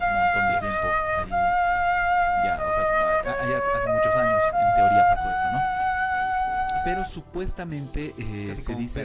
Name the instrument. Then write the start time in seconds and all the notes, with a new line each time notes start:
flute
0.00 F5
0.60 D#5
1.30 F5
2.57 D#5
3.24 C#5
3.86 D#5
4.52 F5
5.14 F#5